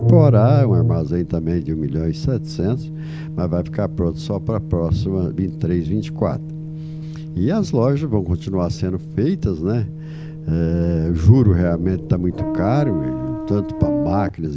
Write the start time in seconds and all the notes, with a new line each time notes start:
0.00 A#2
0.95 D#3
12.38 D#4
13.80 D4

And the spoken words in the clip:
Porá é um armazém também de 1 milhão e 700, mas vai ficar pronto só para a próxima 23, 24. E as lojas vão continuar sendo feitas, né? É, juro realmente está muito caro, tanto para máquinas,